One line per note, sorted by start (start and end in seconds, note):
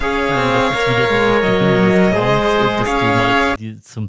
0.00 0.35 C#4
0.00 0.73 G#4
0.00 2.15 C#5
0.00 1.39 F5
0.35 0.71 C4
0.73 1.09 A#3
0.73 2.12 A#4
1.09 1.42 G#3
1.41 2.13 F#3
1.41 2.84 D#5
2.12 2.85 G#3
2.12 3.55 G#4
2.12 2.85 C5
2.84 3.56 C#4
2.84 3.56 C#5
2.84 3.56 F5